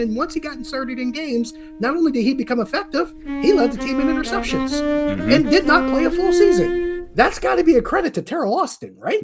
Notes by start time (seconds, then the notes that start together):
0.00 D#4
3.26 C#4
3.77 C4
4.24 A#3
4.48 C4
4.70 D4
5.17 D#4
5.44 D4
5.64 C4
6.10 F4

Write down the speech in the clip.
And once he got inserted in games, not only did he become effective, he led the team in interceptions mm-hmm. and did not play a full season. That's got to be a credit to Teryl Austin, right?